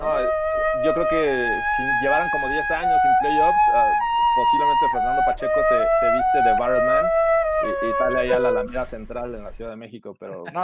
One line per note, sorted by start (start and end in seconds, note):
0.00 1.23 D#5
1.23 2.78 G#5
2.80 3.19 F#5
3.19 3.99 G#5
3.99 4.93 A#5
4.93 5.34 F#5
5.39 5.78 D#5
5.78 6.18 E5
6.18 6.60 F#5
6.62 7.02 D#5
7.02 7.44 E5
7.44 7.63 D#5
7.63 8.25 C#5
8.26 8.67 B4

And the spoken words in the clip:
No, eh, yo creo que si llevaran como 10 años sin playoffs, ah, posiblemente Fernando Pacheco se, se viste de Barrelman y, y sale ahí a la Alameda Central en la Ciudad de México, pero, No,